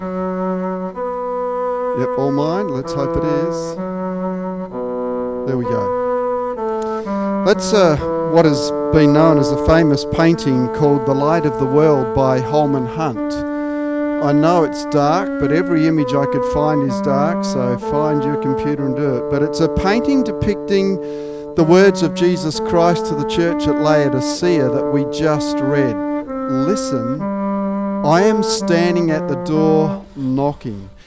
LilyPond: \new Staff \with { instrumentName = "bassoon" } { \time 4/4 \tempo 4 = 64 fis4 b2 e4 | fis4 b,4 b4 a8 g8 | fis8 e8 d2 a4~ | a2 d'2 |
cis'4 b4 g4 a4 | d2. fis4 | a4 d'4 d4 d'4 | c'4 g4 a8 g8 f8 g8 | }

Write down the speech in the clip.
Yep, all mine. Let's hope it is. There we go. That's uh, what has been known as a famous painting called The Light of the World by Holman Hunt. I know it's dark, but every image I could find is dark, so find your computer and do it. But it's a painting depicting the words of Jesus Christ to the church at Laodicea that we just read. Listen, I am standing at the door knocking.